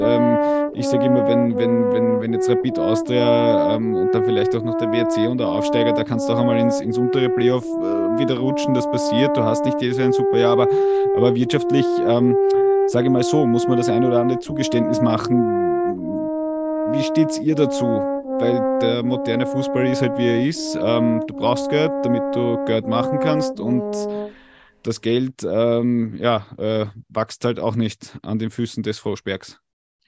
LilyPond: \new Staff \with { instrumentName = "horn" } { \time 4/4 \tempo 4 = 79 d'4 cis'4 b4 fis'8 e'8 | d'4 fis'4 e'4 d'4 | cis'4 fis'4 e'4 d'4~ | d'4 g'2 f'4 |
g'4 f'2 dis'4 | f'4 dis'2 cis'4 | c'4 cis'2 dis'4 | cis'2 c'4 gis4 | }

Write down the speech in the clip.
Ähm, ich sage immer, wenn, wenn, wenn, wenn jetzt Rapid Austria ähm, und dann vielleicht auch noch der WRC und der Aufsteiger, da kannst du auch einmal ins, ins untere Playoff wieder rutschen, das passiert, du hast nicht jedes Jahr ein super Jahr, aber, aber wirtschaftlich sage ich mal so, muss man das ein oder andere Zugeständnis machen. Wie steht ihr dazu? Weil der moderne Fußball ist halt wie er ist. Ähm, du brauchst Geld, damit du Geld machen kannst und das Geld ähm, ja, äh, wächst halt auch nicht an den Füßen des Froschbergs.